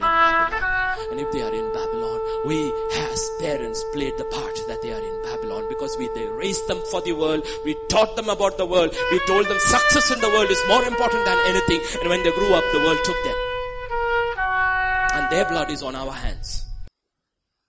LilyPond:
\new Staff \with { instrumentName = "oboe" } { \time 4/4 \tempo 4 = 121 e'4 a'16 fis'8. a'2~ | a'1~ | a'1~ | a'1~ |
a'2 b'8 cis''8 d''4~ | d''8 cis''8 b'4 ais'2 | b'1 | ais'4 fis'2. | }